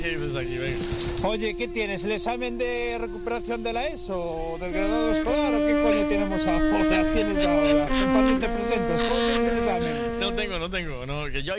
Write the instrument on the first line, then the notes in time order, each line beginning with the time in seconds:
viola
0.00 F4
4.71 D#4
5.27 D4
6.29 D#4
7.33 D4
7.87 C4
8.41 A#3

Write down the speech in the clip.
qué dices aquí, venga. Oye, ¿qué tienes? ¿El examen de recuperación de la ESO o del graduado escolar o qué coño tenemos ahora? ¿Tienes ahora? ¿Para qué te presentes? ¿Cómo tienes el examen? No tengo, no tengo, no, que yo